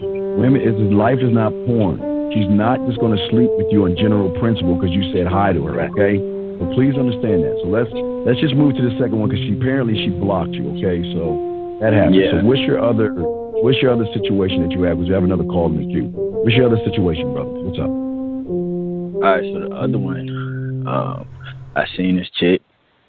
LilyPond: \new Staff \with { instrumentName = "tuba" } { \time 4/4 \tempo 4 = 91 g2. d'4 | c'8 ais8 a4 b4 c'4 | f4 g4 c'8 b8 a4 | b4 c'4 c4 f4~ |
f4 f'4 d'4 c'4 | ais8 a8 ais8 g8 c'4 f4~ | f8 g16 a16 ais4 b4 c'4 | f4 g4 c2 | }